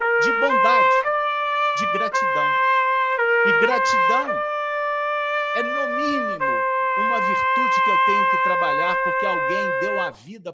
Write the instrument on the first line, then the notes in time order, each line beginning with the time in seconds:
trumpet
0.00 A#4
0.49 C5
1.04 D5
2.12 C5
3.18 A#4
3.70 C5
4.26 D5
6.39 C5